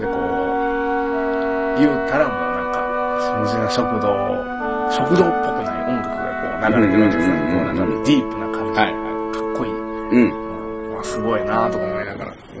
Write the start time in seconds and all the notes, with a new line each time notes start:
0.00 A#3 C#4 F#4 F#5
1.11 E5
2.12 B3 D5
4.30 F#5
4.57 A3 D4
5.60 G#3 E4 E5
6.15 F#4
6.68 E3 E4 G#4
7.77 A3 A4 C#5
10.98 G#3 F#4 D#5
11.51 F#3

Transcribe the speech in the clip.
で、こう、言うたらもうなんか、無事な食堂、食堂っぽくない音楽がこう流れてるわけですね。うんうんうんうんこうなんかディープな感じ。はいはいかっこいい。うん。うんあすごいなとか思いながら、